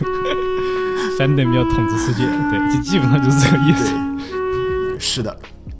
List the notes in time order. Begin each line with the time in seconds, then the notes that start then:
0.00 F#4
1.40 E4
2.15 D4
2.83 C#4
4.28 F#4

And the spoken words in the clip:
fandom 要统治世界，对，就基本上就是这个意思。是的。